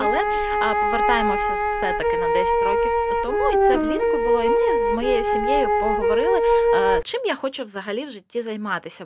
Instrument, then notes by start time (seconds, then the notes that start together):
flute
0.00 G#4
2.01 A#4
3.27 G#4
3.51 G4
3.73 D#4
3.98 A#4
5.01 G#4
6.00 A#4